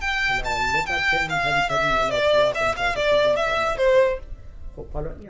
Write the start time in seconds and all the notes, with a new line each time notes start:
0.00 G5
0.44 A5
0.86 G5
1.29 F5
1.69 E5
2.10 D5
2.54 E5
2.76 F5
2.95 D5
3.36 E5
3.77 C5